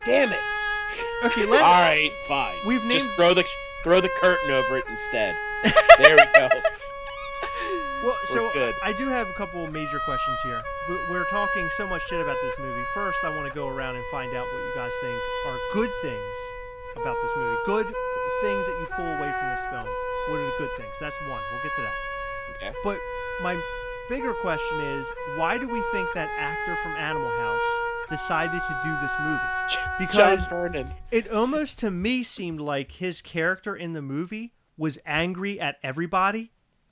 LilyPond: \new Staff \with { instrumentName = "oboe" } { \time 4/4 \tempo 4 = 62 gis'4 ais'8 c''8 cis''2 | c''4 gis'2 cis''4~ | cis''2 dis''4 cis''4~ | cis''8 b'8 cis''4 b'2~ |
b'4. ais'4 b'4 fis'8~ | fis'8 b'4 cis''2 b'8~ | b'4 ais'4 b'8 ais'8 gis'4 | ais'4 fis'2. | }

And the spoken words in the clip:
Damn it! okay, All let's. right, fine. We've named. just named- throw the throw the curtain over it instead. There we go. Well, so good. I I do have a couple of major questions here. We- We're talking so much shit about this movie. First, I want to go around and find out what you guys think are good things about this movie. Good p- things that you pull away from this film. What are the good things? That's one. We'll get to that. Okay. But my bigger question is, why do we think that actor from Animal House decided to do this movie? Because John Vernon. it almost to me seemed like his character in the movie was angry at everybody